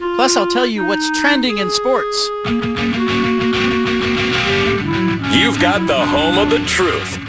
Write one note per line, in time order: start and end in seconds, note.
0.00 0.72 F4
0.75 1.45 D#4
1.45 2.93 G#4
2.96 4.43 F#4
4.43 4.80 G4
4.83 5.18 E4
5.18 5.55 C#4
5.55 5.73 D4
5.75 5.94 E4
5.96 6.68 D4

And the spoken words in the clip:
Plus, I'll tell you what's trending in sports. You've got the home of the truth.